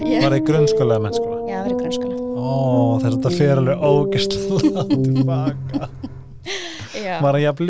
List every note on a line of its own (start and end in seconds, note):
0.00 0.53 D#4
0.53 1.08 A3
1.10 1.64 A#3
1.64 2.70 B3
2.70 3.25 C4
3.25 3.80 F3
3.83 4.92 G3
4.92 5.47 C3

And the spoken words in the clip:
Ég, Var það í grunnskóla eða mennskóla? já, það var í grunnskóla. Ó, þess að þetta fer alveg ógæslega tilbaka